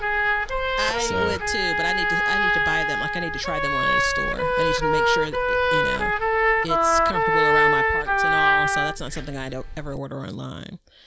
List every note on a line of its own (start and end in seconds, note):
0.00 0.46 G#4
0.49 0.93 C5
0.93 1.38 A#4
1.39 3.44 G#4
3.44 4.35 C#5
4.37 4.80 B4
4.80 5.26 A#4
5.32 5.99 B4
5.99 6.20 G#4
6.20 6.65 A4
6.68 7.13 E4
7.13 8.04 A4
8.05 8.97 G4